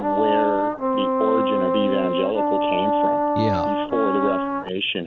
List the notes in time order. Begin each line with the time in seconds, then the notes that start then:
0.00 D4
0.77 C4
2.33 D4
3.88 C#4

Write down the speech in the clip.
where the origin of evangelical came from. Yeah. Before the Reformation